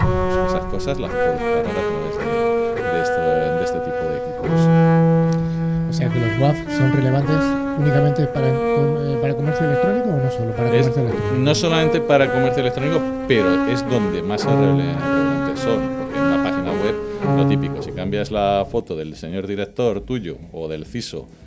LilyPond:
\new Staff \with { instrumentName = "double bass" } { \time 4/4 \tempo 4 = 108 fis2 b8 ais8 gis4 | ais4 b2. | e2. e'4 | d'4 cis'4 b4 ais4~ |
ais4 b2 ais4 | gis4 ais4 b4 c'4 | cis'4 gis4 cis4 cis'4 | c'4 cis'4 gis4 cis4 | }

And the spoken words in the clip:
Bueno, pues esas cosas las puedes parar a través de, de, esto, de este tipo de equipos. O sea que los WAF son relevantes únicamente para, eh, para comercio electrónico o no solo para Es comercio electrónico. No solamente para comercio electrónico, pero es donde más revelantes son. Porque en una página web, lo típico, si cambias la foto del señor director tuyo o del CISO